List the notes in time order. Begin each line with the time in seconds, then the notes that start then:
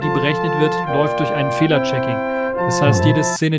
0.00 F3 F4 A4 A5
0.86 A#3 D5 G5
1.70 C4 E4 C5
2.53 F3 F4 A5
2.97 E4